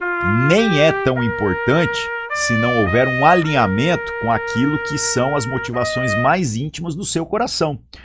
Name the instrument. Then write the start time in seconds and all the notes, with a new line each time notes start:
trumpet
0.00 F4
0.57 G4
1.16 A#4
2.29 D5
2.86 D#5
3.44 A#4
5.73 D#5